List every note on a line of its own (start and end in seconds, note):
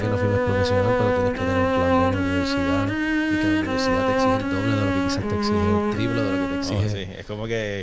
0.00 1.35 B3
1.36 2.13 C4
2.13 2.88 C#4
2.88 3.65 D#4
3.65 4.40 C4
4.40 5.17 C#4
5.22 5.95 G#3
5.95 6.72 C#4